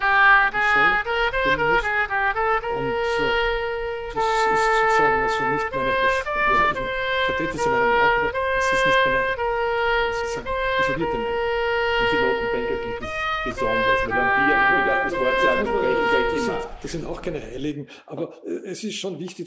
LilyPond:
\new Staff \with { instrumentName = "oboe" } { \time 4/4 \tempo 4 = 115 g'4 gis'4 ais'8 c''8 ais'8 gis'8 | g'8 a'8 ais'2. | a'2. c''4 | d''4 c''4. ais'4. |
c''2 ais'2 | c''4 ais'2.~ | ais'4 dis''4 c''4 g'4~ | g'4 c''4 ais'2 | }